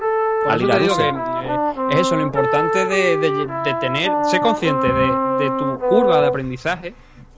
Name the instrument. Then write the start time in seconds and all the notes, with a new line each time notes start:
trombone
0.00 A4
0.61 G4
0.89 F4
1.15 E4
1.47 D4
1.75 C4
2.34 A4
2.89 G4
3.47 E4
4.03 D4
4.64 C4
5.78 B3